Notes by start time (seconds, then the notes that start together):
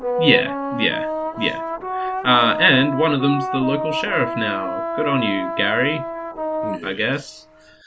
0.00 B3
0.44 C#4
0.89 D#4
1.34 E4
1.81 F#4
2.26 D#4
2.71 E4
3.17 F#4
3.60 D#4
4.08 E4
6.35 D#4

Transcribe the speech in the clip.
yeah, yeah, yeah. Uh, and one of them's the local sheriff now. Good on you, Gary. I guess.